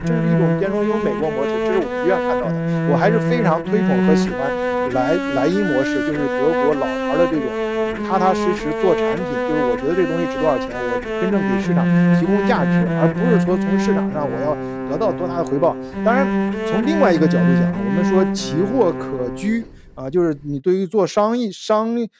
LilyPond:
\new Staff \with { instrumentName = "cello" } { \time 4/4 \tempo 4 = 98 e4 gis4 a4 b4 | e2 fis4 b4 | cis'4 d'4 b4 c'4 | a4 gis4 a4 b4 |
c'4. b8 a8 g8 f4 | g8 f8 e8 f8 g4 c4~ | c2 g4 a8 g8 | f4 g4 c2 | }